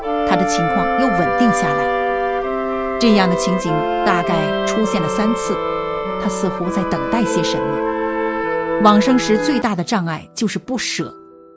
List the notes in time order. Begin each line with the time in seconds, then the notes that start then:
0.00 D4 A4 D5 F5
0.66 C4
1.21 B3 G4
2.42 C4 C5 E5
3.02 B3
3.62 A3 F4 F5
4.21 G3 G4 E5
4.81 F#3 A4 D5
5.42 E3
6.03 F#3
6.62 G#3 E4 B4
7.22 A3 C5
7.85 A4
8.42 E3 B4
9.04 G#4
9.33 D4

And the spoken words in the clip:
他的情况又稳定下来。这样的情景大概出现了三次，他似乎在等待些什么。往生时最大的障碍就是不舍，